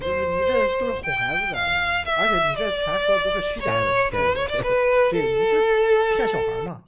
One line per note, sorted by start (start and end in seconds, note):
0.01 1.02 C5
1.02 1.53 G5
1.53 2.05 F5
2.05 2.55 E5
2.55 3.58 D5
3.60 4.11 C#5
4.11 4.35 B4
4.35 4.48 C#5
4.48 4.61 D5
4.63 5.13 B4
5.13 6.67 A4